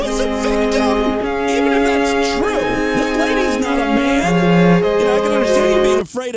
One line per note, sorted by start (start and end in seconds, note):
0.00 1.20 G#3
0.00 1.21 C4
0.00 4.23 G#4
0.00 1.21 D#5
1.21 2.41 C#4
1.21 2.42 C#4
1.21 2.42 F5
2.42 3.63 C4
2.42 3.62 D#4
2.42 3.62 G#5
3.63 4.22 C#4
3.63 4.82 F5
4.22 4.83 F3
4.22 5.42 G#4
4.22 4.82 C#5
4.82 6.01 G#3
4.82 6.01 C5
4.82 6.01 D#5
5.44 6.01 F#4